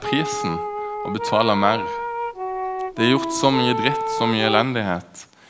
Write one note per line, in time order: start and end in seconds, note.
0.02 1.17 G#4
1.17 2.32 A#4
2.32 2.91 F#4
2.93 3.50 E4
3.50 4.34 A4
4.34 4.63 G4